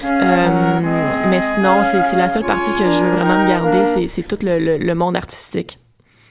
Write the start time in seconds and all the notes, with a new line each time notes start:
0.00 C#4 G#4 F5
0.41 F#3 A#4 F#5
0.80 G#3 C4 G#4 D#5
1.59 C#3 C#4 F5
2.39 F4 C#5 G#5
2.82 D4 A#4
3.19 D#4 G5
3.61 A#3 D4 F5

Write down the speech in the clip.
Euh, mais sinon, c'est la seule partie que je veux vraiment me garder, c'est tout le, le, le, monde artistique.